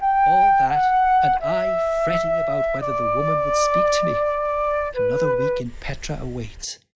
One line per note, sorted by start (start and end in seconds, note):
0.00 0.68 G5
0.68 1.38 F#5
1.39 2.80 E5
2.80 4.92 D5
4.94 5.64 B4